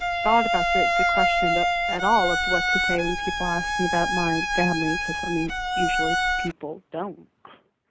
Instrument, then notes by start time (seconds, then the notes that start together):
violin
0.00 F5
1.98 F#5
2.98 G#5
5.48 F#5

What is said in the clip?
thought about the, the question at all of what to say when people ask me about my family, because, I mean, usually people don't.